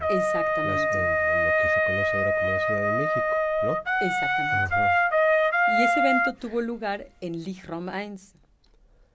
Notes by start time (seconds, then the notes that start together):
0.00 D#5
3.85 F#5
4.70 F5
5.10 D#5
5.51 F5